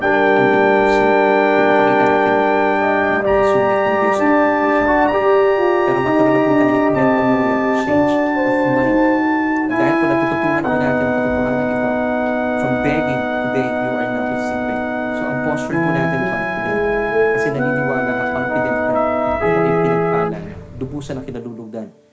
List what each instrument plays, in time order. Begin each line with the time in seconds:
0.00 tuba G3, trombone D4, horn A#4, trumpet G5
2.79 horn D#5
3.22 trombone G4, horn D5, trumpet A#5
4.18 tuba D4, trumpet A5
4.87 trombone F#4
5.07 tuba G4, trombone G4, trumpet A#5
5.57 tuba F4
6.04 tuba D#4, horn D#5
6.47 tuba D4
6.93 tuba C4, trumpet A5
7.85 tuba D4, trombone F#4, horn D5
8.35 horn C5
8.80 tuba D#4
9.25 horn B4
9.69 trombone E4, tuba E4, trumpet G#5
10.63 tuba B3, trombone D#4, trumpet F#5
15.68 tuba E3, trombone E4, trumpet G#5
16.19 tuba F#3
16.65 tuba G#3
17.11 tuba A3
17.55 tuba B3, trumpet F#5
18.49 trombone D#4
18.93 trumpet E5
19.40 tuba E3, trombone G#4